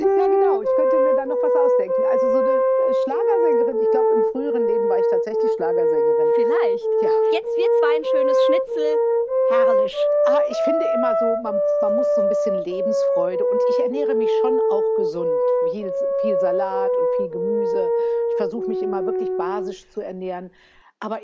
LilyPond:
\new Staff \with { instrumentName = "horn" } { \time 4/4 \tempo 4 = 97 g'4 c''4 b'4 c''4~ | c''4 ais'4 a'4 ais'4~ | ais'8 a'8 ais'2 a'4 | ais'4 c''4 ais'4 c''4 |
d''4 e''4. d''4.~ | d''8 cis''4 b'4 a'4.~ | a'8 b'4 cis''4. b'4 | ais'2 fis'2 | }